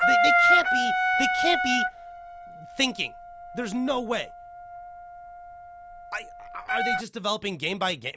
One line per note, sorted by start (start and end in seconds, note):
0.00 0.64 F5
0.64 1.91 F#5
1.91 6.67 F5
6.67 6.99 F#5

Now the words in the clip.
They, they can't be. They can't be thinking. There's no way. Are they just developing game by game?